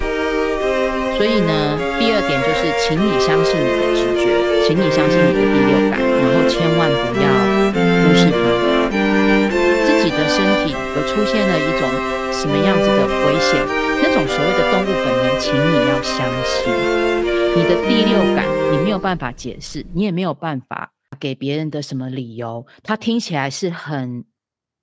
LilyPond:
<<
  \new Staff \with { instrumentName = "violin" } { \time 4/4 \tempo 4 = 101 dis''2. f''4~ | f''4 dis''2 d''4 | c''4 ais'4 c''4 d''4 | e''4 f''4 d''4 g''4 |
a''4 g''4 e''2~ | e''4 d''4 dis''8 f''8 g''4 | f''4 dis''4 d''4 dis''4 | f''4 d''4 dis''4 c''4 | }
  \new Staff \with { instrumentName = "violin" } { \time 4/4 ais'4 c''2 cis''4~ | cis''4 c''2 ais'8 a'8 | g'2 f'2 | g'4 a'4 f'4 ais'4 |
c''4 d''4 c''2~ | c''4 b'4 c''4 ais'8 c''8 | d''4 c''4 b'4 c''4~ | c''4 ais'2. | }
  \new Staff \with { instrumentName = "viola" } { \time 4/4 g'2 gis'2 | ais'4 g'4 f'2 | dis'4 d'4 c'4 ais4~ | ais4 c'4 ais8 c'8 d'4 |
f'8 e'8 d'4 g'2~ | g'1~ | g'1 | f'2 dis'8 f'8 g'4 | }
  \new Staff \with { instrumentName = "cello" } { \time 4/4 dis'4 c'4 gis4 cis'4 | ais16 c'16 ais8 c'8 ais8 a4 ais4 | dis8 f8 g4 a4 ais4 | g4 f4 ais8 a8 g4 |
a4 b4 c'2~ | c'4 g4 c'8 d'8 dis'4 | b4 c'4 d'4 c'8 ais8 | a4 ais8 a8 g4 dis4 | }
>>